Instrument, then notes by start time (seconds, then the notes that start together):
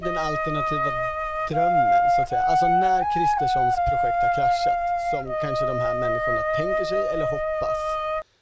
flute
0.01 D#5
1.51 F5
2.27 F#5
3.01 G#5
3.38 F#5
3.75 F5
5.25 D#5